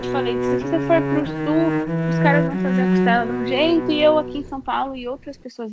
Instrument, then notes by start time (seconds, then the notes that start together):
cello
0.00 B2
0.61 C#3
1.25 D#3
1.87 E3
2.53 F#3
3.15 B2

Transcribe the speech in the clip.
te falei, se você for para o sul, os caras vão fazer a costela de um jeito e eu aqui em São Paulo e outras pessoas